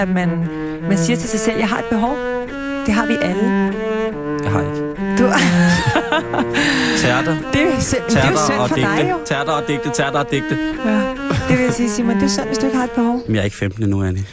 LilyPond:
\new Staff \with { instrumentName = "cello" } { \time 4/4 \tempo 4 = 145 fis8 e8 dis4 e4 a4 | ais4 b4 cis'4 d'4 | g4 a4 d2 | g4 f4 ais4 ais,4 |
dis4 dis'4 c'4 ais4 | gis4 dis4 ais2~ | ais4 dis'4 c'4 cis'8 c'8 | ais8 gis8 g4 a4 ais4 | }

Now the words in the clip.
at man, man siger til sig selv, jeg har et behov. Det har vi alle. Jeg har ikke. Du, Tærter, det er synd, det er jo tærter synd og for dig digte. jo. Tærter og digte, tærter og digte. Ja. Det vil jeg sige, Simon, det er synd, hvis du ikke har et behov. Men jeg er ikke 15 endnu, Annie.